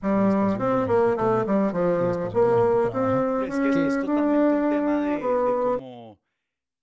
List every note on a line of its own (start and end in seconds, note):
0.02 0.58 G3
0.58 0.87 C4
0.87 1.16 A#3
1.16 1.45 A3
1.46 1.72 G3
1.72 2.30 F3
2.33 2.91 A#3
2.93 3.47 C4
3.47 4.05 C#4
4.05 5.20 D4
5.20 5.78 B3